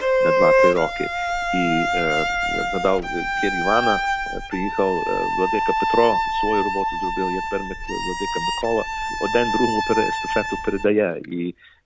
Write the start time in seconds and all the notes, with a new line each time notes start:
0.00 C5
0.76 F5
3.02 G5
4.50 A5
7.87 A#5
8.64 A5